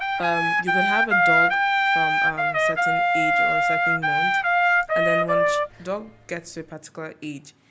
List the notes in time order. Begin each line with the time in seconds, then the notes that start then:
0.00 G5
0.22 G#5
0.66 G5
1.09 F5
1.50 G5
2.36 F5
2.53 D#5
2.76 F5
4.02 G5
4.43 F5
4.88 D#5
5.28 D5